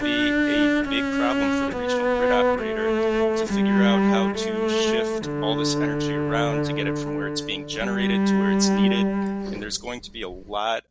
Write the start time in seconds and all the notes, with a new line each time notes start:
0.00 D4
0.84 C#4
1.72 B3
2.58 A3
3.49 G3
4.34 A3
5.21 D3
7.79 G3